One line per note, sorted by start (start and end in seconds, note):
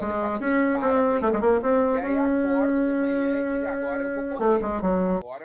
0.01 0.40 G#3
0.40 0.80 C#4
0.81 1.21 C4
1.21 1.31 A3
1.32 1.40 G#3
1.40 1.60 A#3
1.62 2.01 C4
2.01 4.39 C#4
4.39 4.59 A3
4.61 4.81 G#3
4.81 5.21 F#3